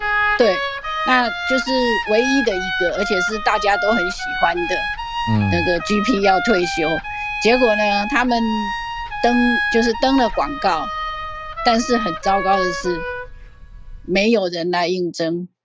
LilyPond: \new Staff \with { instrumentName = "oboe" } { \time 4/4 \tempo 4 = 145 gis'4 cis''4 dis''4 f''4 | ais''4 gis''4 fis''4 f''4 | dis''4 f''4 fis''4 gis''4 | ais''4 gis''4 dis''4 f''4 |
g''4 gis''2. | ais''2 gis''2 | ais''4 dis''2. | e''8 dis''4 cis''4. b'4 | }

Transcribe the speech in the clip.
对，那就是唯一的一个，而且是大家都很喜欢的，嗯，那个 GP 要退休，结果呢，他们。登就是登了广告，但是很糟糕的是，没有人来应征。